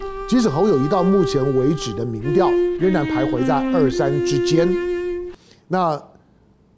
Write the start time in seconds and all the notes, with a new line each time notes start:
0.00 G4
2.23 F4
2.81 D#4
3.36 C4
3.91 F4